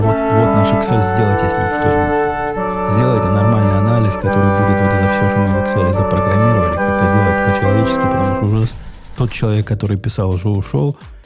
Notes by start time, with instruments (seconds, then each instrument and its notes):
0.00 bassoon A3, clarinet C#4, oboe A4, flute E5
0.43 bassoon G3
0.85 bassoon F#3, clarinet D4, flute F#5
1.26 bassoon E3
1.69 bassoon D3
2.55 bassoon F#3, flute D5
4.21 bassoon G3, oboe G4, flute B4
5.52 flute C5
5.92 bassoon F#3, oboe A4, flute D5
6.75 bassoon G3, oboe G4, flute B4
7.61 bassoon E3, clarinet C4, flute C5